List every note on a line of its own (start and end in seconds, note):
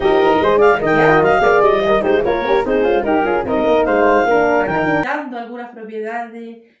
0.00 0.38 D#4
0.00 0.40 G4
0.00 0.42 A#4
0.00 0.60 D#5
0.41 0.81 G#3
0.41 0.79 G#4
0.41 0.57 C5
0.57 0.77 D5
0.57 0.80 F5
0.79 1.21 D#3
0.79 1.38 A#4
0.79 1.41 D#5
0.79 1.23 G5
1.21 1.41 F#3
1.21 1.62 F5
1.38 1.61 A#3
1.38 1.79 G#4
1.38 1.82 D5
1.61 2.01 G3
1.61 2.02 D#5
1.86 2.02 A#4
1.86 2.01 D#5
2.01 2.24 G#3
2.01 2.21 D#4
2.01 2.23 G4
2.01 2.22 C5
2.24 2.65 A#3
2.24 2.45 F4
2.24 2.65 A#4
2.24 2.64 C#5
2.46 2.65 G4
2.65 2.81 C4
2.65 2.83 D#4
2.65 3.02 G#4
2.65 3.03 C5
2.81 3.02 C#4
2.81 3.03 F4
3.02 3.23 D#4
3.02 3.25 G4
3.02 3.43 A#4
3.23 3.44 C#4
3.23 3.44 F4
3.23 3.45 G#4
3.45 3.65 C4
3.45 4.28 D#4
3.45 3.85 A#4
3.45 3.84 D#5
3.66 3.87 A#3
3.84 4.24 G#3
3.84 4.26 C5
3.84 4.66 F5
4.24 4.65 A#3
4.24 4.68 D4
4.24 5.03 A#4
4.66 5.03 D#3
4.66 4.86 D#4
4.66 5.03 G5
4.86 5.03 D4